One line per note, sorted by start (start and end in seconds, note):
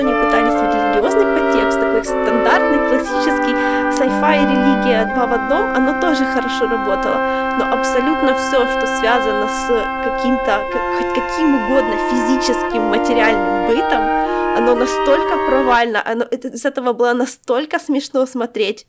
0.00 1.00 D4
0.00 1.02 A4
0.00 0.51 D5
0.00 1.01 F5
0.53 1.02 C5
1.00 2.02 C#4
1.00 2.03 G4
1.00 2.04 A#4
1.00 2.03 E5
2.03 3.06 C4
2.03 2.54 F#4
2.03 3.03 A4
2.03 3.05 D5
2.57 3.07 E4
3.03 4.06 B3
3.03 5.11 D4
3.03 4.05 G4
3.03 10.70 G5
4.05 5.08 G3
4.05 5.07 B4
5.07 10.68 C4
5.07 10.68 E4
5.07 12.70 C5
10.68 13.73 F4
10.68 11.69 F4
10.68 12.70 A5
11.69 12.70 D#4
12.70 13.73 D4
12.70 14.74 A#4
12.70 13.72 F5
13.73 15.76 D#4
13.73 14.24 D#4
13.73 14.25 G5
14.24 14.75 F4
14.24 14.73 G#5
14.73 15.76 G4
14.73 15.24 D#5
14.73 15.75 A#5
15.24 15.75 C#5